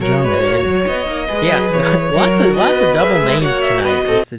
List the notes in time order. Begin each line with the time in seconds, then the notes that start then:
0.00 F#3 F#4 A#4 C#5
0.22 G#3 B4
0.42 A#3 C#5
0.63 F#3
0.86 B3 D#5
1.05 A#3 D#4
1.26 G#3 G#4 B4
1.48 F#3
1.70 E3 C#5
2.14 F#3 F#4 A#4
2.53 B3 B4 D#5
2.98 A#3 G#4 E5
3.20 G#3
3.39 A#3 F#4 C#5 F#5
3.61 E5
3.83 B3 B4 D#5
4.05 C4 A4